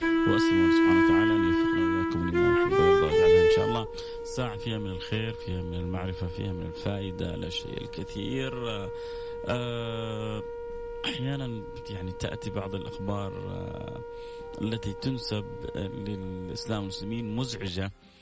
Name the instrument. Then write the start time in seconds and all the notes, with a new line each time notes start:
violin
0.01 E4
2.31 F4
2.69 G4
3.09 A4
3.85 A#4